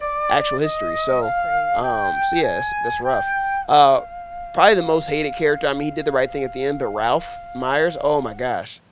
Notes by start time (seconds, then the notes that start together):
0.00 D5
0.61 D#5
1.21 F5
1.82 G5
2.41 G#5
3.04 G5
3.64 F5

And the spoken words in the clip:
actual history. So. Crazy. Um, so yeah, that's, that's rough. Uh, probably the most hated character. I mean, he did the right thing at the end, but Ralph Myers. Oh my gosh.